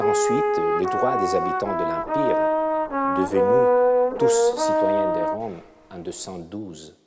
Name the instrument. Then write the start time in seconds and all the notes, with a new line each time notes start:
trombone
0.00 G#4
0.84 F#4
1.64 E4
2.07 D#4
2.89 C#4
3.32 B3
4.16 A#3
4.56 D#4